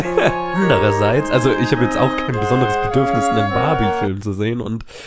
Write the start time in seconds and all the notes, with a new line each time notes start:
0.00 F3 F4 C#5 G#5
0.55 D#3 G4 A#5
1.13 G#3 D#4 C5 G#5
1.74 C4 D#5
2.29 G#3 G#4 C5 F#5
2.89 C#4 C#5 F5
3.48 C4 A#4 F#5
3.80 A#3